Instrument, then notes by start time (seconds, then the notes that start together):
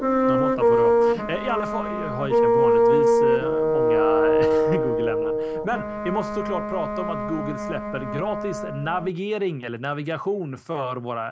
bassoon
0.00 C4
0.59 A#3
1.16 G#3
2.29 A#3
3.40 D#3
5.71 G#3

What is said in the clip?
Någon måtta får det vara. Eh, I alla fall, jag har ju vanligtvis eh, många Google-ämnen. Men vi måste såklart prata om att Google släpper gratis navigering eller navigation för våra